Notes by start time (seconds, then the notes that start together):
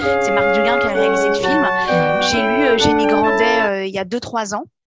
0.00 C#4 G#4 C#5 F5
0.93 A3 C#4 F#5
1.16 G#3
1.41 F#3 F#4 A5
1.86 B3 D5 G5
2.32 C#4 E4 A4
2.78 D4 F#5
3.03 G5
3.23 C#4 E4 A5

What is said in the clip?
c'est Marc Duguin qui a réalisé le film. J'ai lu Eugénie Grandet il y a deux trois ans.